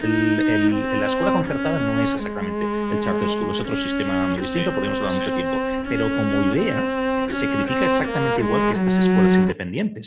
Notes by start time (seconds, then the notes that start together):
0.00 D#4
0.71 C4
1.46 C#4
2.19 G#3
3.65 C#4
4.39 C4
5.85 C#4
6.56 C4
7.31 C#4
7.68 C4
8.04 A#3
8.40 G#3
8.75 F#3